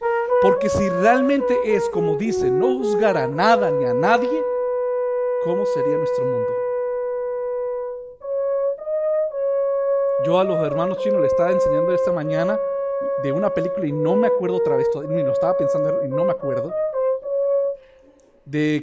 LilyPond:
\new Staff \with { instrumentName = "horn" } { \time 4/4 \tempo 4 = 108 ais'8 b'8 cis''4. b'8 ais'8 gis'8 | fis'4 gis'8 ais'8 b'2~ | b'1~ | b'2~ b'8. cis''4 dis''16~ |
dis''8. cis''2 dis''8 cis''8 c''16~ | c''2 cis''2~ | cis''4 b'4 ais'4 cis''4~ | cis''4 c''8 cis''8 dis''8 c''8 cis''4 | }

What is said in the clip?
Porque si realmente es como dice, no juzgar a nada ni a nadie, ¿cómo sería nuestro mundo? Yo a los hermanos chinos le estaba enseñando esta mañana de una película y no me acuerdo otra vez, ni lo estaba pensando y no me acuerdo, de